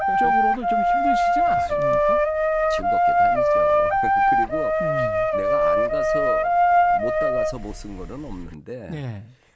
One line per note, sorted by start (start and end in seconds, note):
0.00 0.56 G5
0.61 1.69 F5
1.69 2.24 D5
2.24 2.80 D#5
2.82 3.35 F5
3.35 3.90 D5
3.90 4.46 G5
4.48 5.32 D#5
5.32 5.88 D5
5.88 6.43 D#5
6.43 6.98 F5
6.98 7.54 D#5